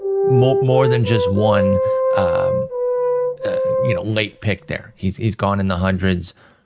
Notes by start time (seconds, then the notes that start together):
0.00 G4
0.68 A4
1.03 B4
1.34 C5
2.69 B4
3.39 C5